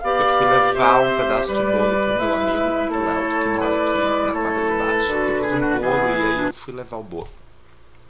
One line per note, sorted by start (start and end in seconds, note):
0.00 0.74 B3
0.00 2.19 G4
0.00 0.74 D5
0.00 0.72 F5
0.73 1.47 C4
0.73 1.47 C5
0.73 1.46 E5
1.47 2.16 G3
1.47 2.91 B4
1.47 2.18 D5
2.16 2.88 G#3
2.16 5.08 E4
2.16 2.90 E5
2.88 3.96 A3
2.88 3.60 A4
2.88 3.63 C#5
3.60 4.32 B4
3.60 4.35 D5
4.03 4.32 G#3
4.32 5.05 A3
4.32 5.41 A4
4.32 4.68 C#5
4.68 6.49 B4
5.06 5.78 D3
5.06 5.45 F#4
5.41 5.79 D4
5.41 5.59 G#4
5.61 5.79 F#4
5.79 6.51 E3
5.79 6.15 B3
5.79 6.51 G#4
6.15 6.33 E4
6.34 6.51 D4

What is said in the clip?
eu fui levar um pedaço de bolo pro meu amigo, pro Elton, que mora aqui na quadra de baixo. Eu fiz um bolo e aí eu fui levar o bolo.